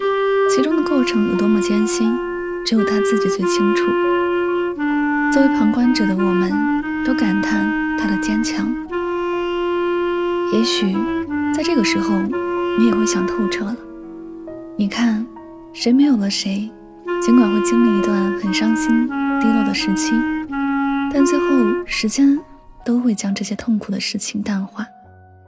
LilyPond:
\new Staff \with { instrumentName = "clarinet" } { \time 4/4 \tempo 4 = 88 g'4 f'2. | g'4 f'2 d'4~ | d'8 dis'8 f'8 d'8 dis'2~ | dis'4 f'2. |
e'8 d'8 e'4 f'2 | e'1~ | e'4 f'2 dis'4 | cis'4 dis'4 cis'4 f'4 | }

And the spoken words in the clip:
其中的过程有多么艰辛，只有他自己最清楚。作为旁观者的我们，都感叹他的坚强。也许，在这个时候，你也会想透彻了。你看，谁没有了谁，尽管会经历一段很伤心、低落的时期，但最后时间都会将这些痛苦的事情淡化。